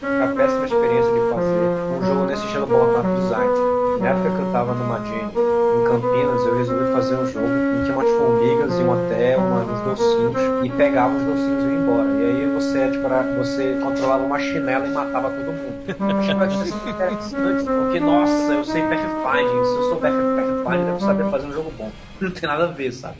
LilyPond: \new Staff \with { instrumentName = "bassoon" } { \time 4/4 \tempo 4 = 90 cis'8 c'8 ais4 f4 fis8 gis8 | ais8 fis8 b4 fis4 gis4 | ais4 b4 c'4 cis'4 | ais4 f4 fis8 gis8 ais8 c'8 |
cis'1~ | cis'1 | g4 gis4 cis'8 c'8 d'4 | dis'4 b4 c'4 f8 g8 | }